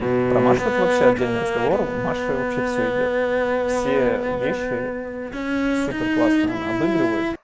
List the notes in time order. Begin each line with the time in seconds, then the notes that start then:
0.00 B2
0.58 B3
1.17 A#3
1.71 B3
5.32 C#4
5.91 D#4
6.48 E4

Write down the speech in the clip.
про Машу это вообще отдельный разговор. Маша вообще все идет. Все вещи супер классно она обыгрывает.